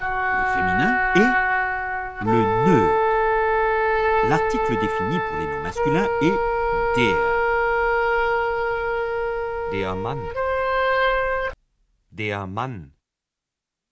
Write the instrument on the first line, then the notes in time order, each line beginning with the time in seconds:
oboe
0.00 F#4
2.25 A4
5.75 A#4
10.34 C5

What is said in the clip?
le féminin et le neutre. L'article défini pour les noms masculins est der. Der Mann. Der Mann.